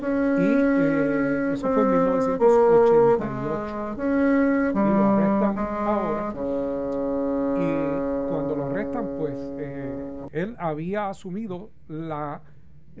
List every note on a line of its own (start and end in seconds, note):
0.00 1.58 C#4
1.61 2.39 C4
2.39 3.18 A#3
3.18 3.96 G#3
3.96 4.73 C#4
4.73 5.52 G3
5.55 6.33 G#3
6.33 10.28 C#3